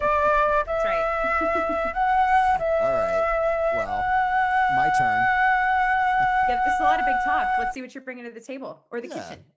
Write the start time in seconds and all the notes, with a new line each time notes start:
0.00 D5
0.66 E5
1.93 F#5
2.58 E5
3.85 F#5